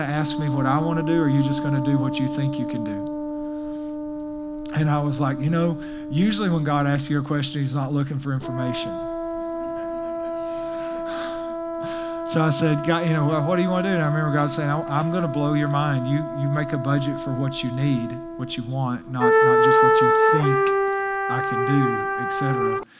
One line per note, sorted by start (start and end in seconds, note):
0.00 8.40 D4
8.42 19.20 E4
19.20 20.40 A4
20.42 22.82 G4